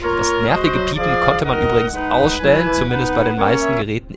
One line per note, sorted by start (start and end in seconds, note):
0.00 0.47 A#3
0.00 0.48 F4
0.00 0.49 A#4
0.00 0.47 C#5
0.47 0.71 G#3
0.47 0.95 F#4
0.47 0.95 C5
0.47 0.95 D#5
0.73 0.96 F#3
0.95 1.43 F3
0.95 1.42 G#4
0.95 1.43 D5
0.95 1.42 F5
1.42 1.91 D#3
1.42 1.90 A#4
1.42 1.91 D#5
1.42 2.38 F#5
1.91 2.39 G#3
1.91 2.40 D#4
1.91 3.37 B4
2.38 2.63 F#3
2.38 2.88 E4
2.38 2.86 G#5
2.63 2.87 E3
2.86 3.36 B3
2.86 3.35 D#4
2.86 3.58 F#5
3.35 3.82 A#3
3.35 3.82 C#4
3.35 3.82 C#5
3.59 3.82 E5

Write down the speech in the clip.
Das nervige Piepen konnte man übrigens ausstellen, zumindest bei den meisten Geräten.